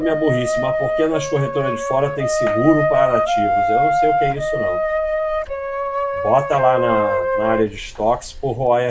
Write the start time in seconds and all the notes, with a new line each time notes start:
0.00 D#5
1.10 C#5
2.18 D#5
3.25 F5
4.36 D#5
5.47 C#5
6.56 C5